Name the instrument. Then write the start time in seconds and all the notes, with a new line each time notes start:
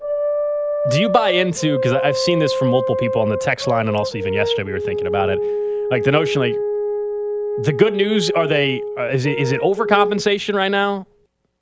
horn
0.00 D5
1.56 C5
3.58 C#5
3.86 C5
4.11 A#4
4.64 G#4
9.22 A#4
9.73 G#4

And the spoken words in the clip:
Do you buy into because I've seen this from multiple people on the text line and also even yesterday we were thinking about it, like the notion like the good news are they uh, is it is it overcompensation right now